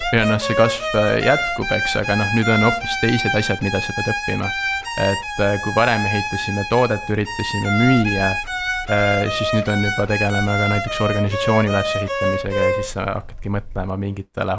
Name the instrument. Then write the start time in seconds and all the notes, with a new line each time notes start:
violin
0.00 F5
0.19 D#5
0.40 C#5
0.79 D#5
1.20 F5
1.61 G5
2.03 G#5
2.41 F5
2.80 G5
3.61 G#5
4.42 G5
4.84 A#5
5.22 G#5
7.25 A#5
7.64 F5
8.04 G#5
8.46 F#5
8.87 F5
9.24 D#5
9.66 F#5
10.09 G#5
10.29 F#5
10.47 F5
10.86 D#5
11.30 C#5
11.66 D#5
12.07 C#5
12.50 C5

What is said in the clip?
ja noh, see kasv jätkub, eks, aga noh, nüüd on hoopis teised asjad, mida sa pead õppima et äh, kui varem ehitasime toodet, üritasime müüa, äh, siis nüüd on juba tegeleme ka näiteks organisatsiooni ülesehitamisega ja siis sa hakkadki mõtlema mingitele